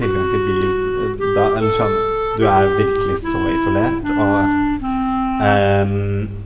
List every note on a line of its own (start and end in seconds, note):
0.00 1.18 F#4
1.18 1.58 G4
1.59 2.39 A4
2.39 3.19 G4
3.22 4.01 E4
4.01 4.80 D4
4.80 5.60 C4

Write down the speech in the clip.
tilgang til bil eh, da, eller sånn, Du er virkelig så isolert. og Um,